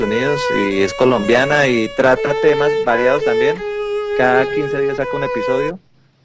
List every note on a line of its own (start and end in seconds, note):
0.00 0.70 B4
0.70 2.13 C#5
2.15 2.86 A4
2.88 3.19 B4
3.19 3.55 A4
3.57 5.00 G#4
5.00 5.71 B4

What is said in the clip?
Unidos y es colombiana y trata temas variados también, cada 15 días saca un episodio